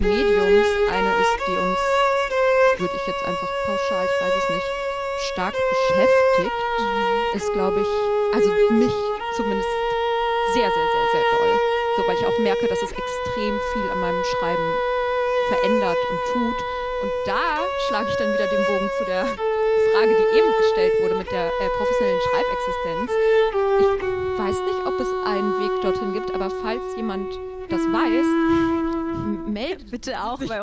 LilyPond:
\new Staff \with { instrumentName = "violin" } { \time 4/4 \tempo 4 = 65 gis'4 ais'8 cis''4 c''8 cis''4~ | cis''2 c''4 ais'4 | gis'2 ais'2~ | ais'2 b'2~ |
b'2. cis''4~ | cis''4 a'2 b'4~ | b'4 a'8 g'8 fis'2~ | fis'2 e'2 | }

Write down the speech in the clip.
Mediums eine ist, die uns, würde ich jetzt einfach pauschal, ich weiß es nicht, stark beschäftigt, mhm. ist, glaube ich, also mich zumindest sehr, sehr, sehr, sehr doll. So, weil ich auch merke, dass es extrem viel an meinem Schreiben verändert und tut. Und da schlage ich dann wieder den Bogen zu der Frage, die eben gestellt wurde mit der äh, professionellen Schreibexistenz. Ich weiß nicht, ob es einen Weg dorthin gibt, aber falls jemand das weiß, meldet bitte auch bei